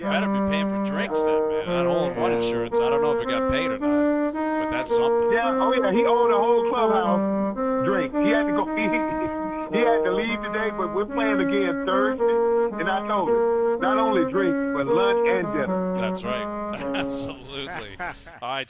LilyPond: \new Staff \with { instrumentName = "bassoon" } { \time 4/4 \tempo 4 = 111 g2 dis4 f4 | ais,4 ais4 c'4 d'4 | dis'4 ais4 c'4 ais4~ | ais8 a8 g4 c'4 d'4 |
dis'2 dis4 gis4~ | gis8 cis'4. c'8 ais4 gis8~ | gis8 ais4 c'4 cis'4 ais8~ | ais8 gis8 fis4 gis4 cis4 | }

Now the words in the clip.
yeah. better be paying for drinks then, man. That hole in one Yeah. insurance, I don't know if it got paid or not, but that's something. Yeah, oh yeah, he owed the whole clubhouse drinks. He had to go. He, he had to leave today, but we're playing again Thursday. And I told him not only drinks, but lunch and dinner. That's right. Absolutely. All right,